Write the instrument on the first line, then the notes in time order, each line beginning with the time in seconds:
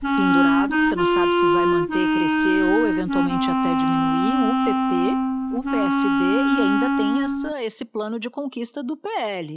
clarinet
0.02 C#4
0.69 D#4
0.95 F4
1.87 D#4
3.05 C#4
3.27 C4
5.62 C#4